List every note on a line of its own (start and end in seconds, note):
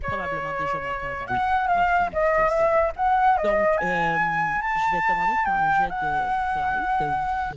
0.02 1.27 C#5
1.27 1.67 F#5
1.67 2.09 F5
2.12 2.49 D#5
2.49 2.91 E5
2.96 3.37 F#5
3.37 3.77 D#5
3.77 4.61 G#5
4.61 5.45 A5
5.45 5.87 G5
5.89 7.53 F#5